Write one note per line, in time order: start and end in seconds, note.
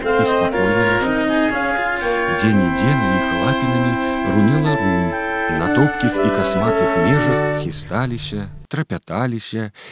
0.00 0.50 A3
0.00 0.52 C4
0.00 0.50 C5
0.00 0.25 F5
0.25 0.50 D#5
0.50 0.99 A#3
0.50 1.02 F4
0.50 1.26 A#4
0.50 1.01 C#5
0.99 1.49 C4
0.99 1.50 D#4
0.99 1.51 D#5
1.28 2.01 G#4
1.50 1.75 C#4
1.50 2.02 C#4
1.50 1.99 F5
1.76 2.51 F4
1.99 2.52 A#3
1.99 2.51 C#5
1.99 4.62 G5
2.51 4.64 C4
2.51 5.62 E4
2.51 4.64 C5
4.64 5.64 C#4
4.64 6.11 A4
4.64 5.11 A5
5.11 5.61 G5
5.62 6.37 D4
5.62 6.13 D4
5.62 6.14 F#5
6.11 6.63 G3
6.11 6.61 B4
6.11 7.13 E5
6.40 6.53 C#4
6.53 6.62 B3
6.62 7.13 A3
6.62 7.12 C#4
6.62 7.65 A4
7.13 7.65 D3
7.13 7.63 F#4
7.13 7.63 D5